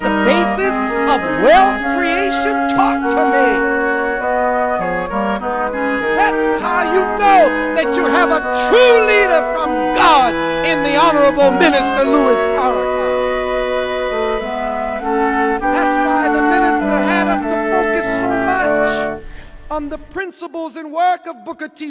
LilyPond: <<
  \new Staff \with { instrumentName = "flute" } { \time 4/4 \tempo 4 = 100 dis''2. f''4~ | f''4 fis''4 cis''4 dis''4 | cis''4 b'4 ais'4 gis'4 | b'4 cis''4 dis''4. e''8 |
fis''4 gis''2 fis''4 | e''4 dis''2. | e''4 fis''4 g''4 fis''4 | e''8 fis''16 g''16 e''2 d''4 | }
  \new Staff \with { instrumentName = "oboe" } { \time 4/4 ais'4 gis'2.~ | gis'4 fis'2. | gis'8 ais'8 dis'8 gis'4 g'8 dis'4 | gis'4 fis'2. |
b'2. ais'8 c''8 | cis''4 b'2.~ | b'4 a'4 g'4 fis'4 | b'4 a'4. g'8 fis'4 | }
  \new Staff \with { instrumentName = "clarinet" } { \time 4/4 dis'8 ais8 c'8 cis'8 dis'8 c'8 cis'4~ | cis'2. b4~ | b8 ais8 b8 cis'8 dis'4 b4 | dis'4 cis'4 b2 |
dis'4 e'4 dis'4 cis'4 | fis'1 | b4 cis'4 d'2~ | d'2 cis'4 a4 | }
  \new Staff \with { instrumentName = "bassoon" } { \time 4/4 g4 gis8 ais8 c'8 gis8 cis'4~ | cis'4 ais2 b4 | f8 g8 gis4 dis4 gis4~ | gis4 ais4 b2~ |
b4 e2 fis8 gis8 | ais4 b2~ b8 a8 | gis4 a4 b4 a4 | g4 a4 a,4 d4 | }
>>